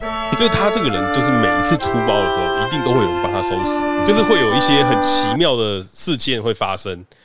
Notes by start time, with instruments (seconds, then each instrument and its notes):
0.00 bassoon A3, clarinet A4, oboe C#5, flute E5
0.87 bassoon D4, oboe D5, flute F5
1.78 bassoon E4, clarinet G4, oboe C5, flute G5
2.68 bassoon F4, clarinet F4, flute A5
3.57 bassoon D4, oboe D5
4.47 bassoon B3, clarinet D4, flute G5